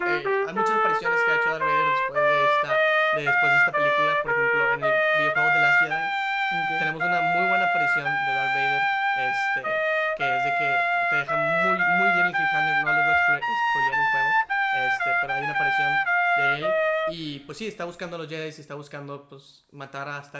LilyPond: \new Staff \with { instrumentName = "trumpet" } { \time 4/4 \tempo 4 = 112 f'8 g'8 a'4 ais'4 c''4 | d''4 dis''4 f''4 d''4 | ais'4 dis''4 f''4 g''4~ | g''4 f''2 g''4~ |
g''2 dis''4 f''4~ | f''4 e''4 f''4 g''4 | f''4 ais''4 a''4 g''4 | f''8 g''16 gis''16 g''4 f''4 dis''4 | }